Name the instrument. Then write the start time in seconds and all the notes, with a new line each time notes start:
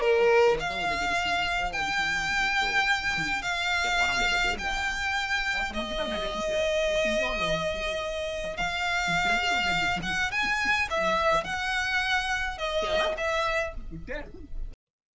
violin
0.00 A#4
0.59 F5
1.72 G5
3.42 F5
4.58 G5
5.73 D#5
8.57 F5
10.02 F#5
10.31 G#5
10.90 E5
11.44 F#5
12.58 D#5
13.17 E5